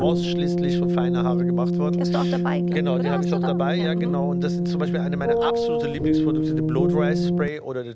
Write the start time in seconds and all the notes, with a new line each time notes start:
0.00 F3
5.23 A#3
6.00 D#3
6.75 F3